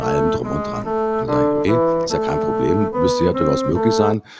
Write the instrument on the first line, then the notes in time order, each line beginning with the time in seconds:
bassoon
0.00 A3
0.43 G#3
0.84 A3
1.26 D3
1.66 E3
2.08 A3
2.91 B3
3.32 C4
3.73 A3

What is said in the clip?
allem drum und dran. Dann sage ich, okay, ist ja kein Problem, müsste ja durchaus möglich sein,